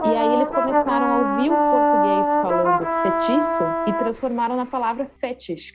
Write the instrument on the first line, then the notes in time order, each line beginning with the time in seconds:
trombone
0.00 D#4
0.16 D4
0.52 E4
0.69 D4
0.85 C#4
1.48 D4
2.49 E4
2.64 F4
2.81 E4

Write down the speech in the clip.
E aí eles começaram a ouvir o português falando feitiço e transformaram na palavra fetish,